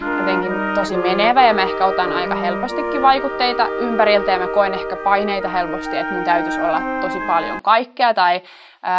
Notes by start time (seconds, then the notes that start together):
0.00 G#3 D4 F4 A#4
0.42 G3 D#4 A#4 D#5
0.88 F3 F4 G#4 D5
1.32 D#3 G4 A#4 D#5
2.01 D3
2.24 G3
2.67 A#3 F4 D5
3.12 D#3 G4 D#5
4.93 G4
5.38 D#4 A#4
5.83 G5
6.27 D#4
6.71 C4 C5
7.17 G#3 G#5